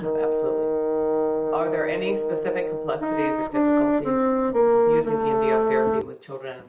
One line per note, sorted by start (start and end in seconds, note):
0.00 3.00 D#3
3.00 3.50 D#4
3.52 4.02 D4
4.04 4.52 C4
4.52 5.02 A#3
5.04 6.01 A3